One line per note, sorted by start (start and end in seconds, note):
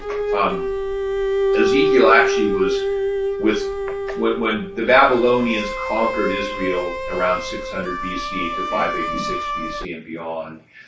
0.00 0.48 G#4
0.48 4.90 G4
4.90 7.84 C5
7.84 9.81 D5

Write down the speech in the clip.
Um, Ezekiel actually was with when, when the Babylonians conquered Israel around 600 BC to 586 BC and beyond,